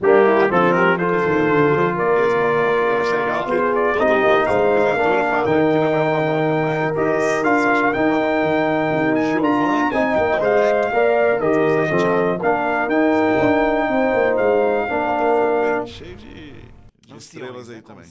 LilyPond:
<<
  \new Staff \with { instrumentName = "trumpet" } { \time 4/4 \tempo 4 = 121 g'4 a'8 ais'8 c''2 | d''2. c''8 d''8 | dis''4 f''2 g''4~ | g''2 dis''4 f''4 |
g''2~ g''8 gis''8 ais''4 | gis''8 g''8 f''2 dis''4~ | dis''4 f''4 g''2~ | g''4 f''2. | }
  \new Staff \with { instrumentName = "horn" } { \time 4/4 d'8 e'8 f'8 g'8 a'2 | ais'2. gis'4 | g'4 c''4 ais'2~ | ais'1~ |
ais'1 | dis''2 d''4 ais'4 | a'4 ais'2. | c''2 ais'2 | }
  \new Staff \with { instrumentName = "trombone" } { \time 4/4 ais4 c'4 f'2~ | f'1 | dis'2 d'4 dis'4~ | dis'2 g'4 f'4 |
dis'2. f'4 | dis'4 c''4 ais'4 g'4 | c'4 d'4 dis'2~ | dis'2 d'2 | }
  \new Staff \with { instrumentName = "tuba" } { \time 4/4 g4 f4. dis8 d8 f8 | ais2. b4 | c'8 ais8 gis4 ais4 dis4~ | dis2 dis'4 d'4 |
dis'4 dis4 dis'4 d'4 | c'8 ais8 gis4 ais4 dis4 | f4 ais4 dis'4 d'4 | c'8 ais8 gis4 ais2 | }
>>